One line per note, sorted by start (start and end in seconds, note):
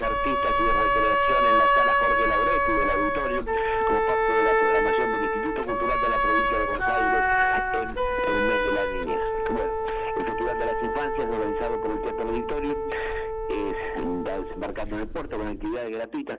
0.00 3.40 C#5
3.46 5.67 A4
5.67 6.78 C#5
6.78 7.91 F#4
7.96 9.06 B4
9.06 14.72 A4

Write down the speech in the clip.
artistas y de recreación en la sala Jorge Lauretti del Auditorium, como parte de la programación del Instituto Cultural de la Provincia de Buenos Aires en el mes de la niñez. Bueno, el Festival de las Infancias, organizado por el Teatro Auditorium, es, va desembarcando en el puerto con actividades gratuitas.